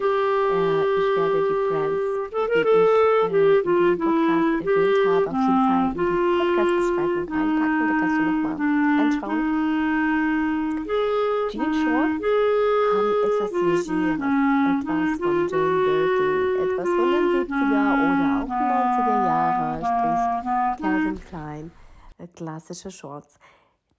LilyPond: \new Staff \with { instrumentName = "clarinet" } { \time 4/4 \tempo 4 = 91 g'2.~ g'8 a'16 ais'16 | a'4 g'8 f'8 e'4 g'4 | c'4 f'2 dis'4~ | dis'4 d'4 dis'2~ |
dis'8 gis'4 dis'4 gis'4.~ | gis'8 f'8 dis'8 cis'4 dis'8 f'8 fis'8~ | fis'4. f'4 cis'4. | b2 ais4 b8 dis'8 | }